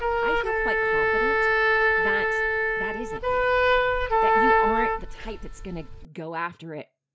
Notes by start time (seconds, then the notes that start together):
0.00 A#4
0.44 A4
3.22 B4
4.10 A4